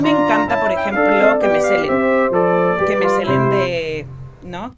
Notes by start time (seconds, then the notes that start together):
0.00 D4 F4 D5 A#5
0.46 C#4 E4 E5 A5
0.76 G5
0.91 D4 A4 D5 F5
1.18 C4
1.40 B3 G4 G5
1.63 F5
1.86 C4 C5 E5
2.30 F3 A4 D5
2.78 G3 G4 B4
3.03 F4
3.23 C3 E4 G4 C5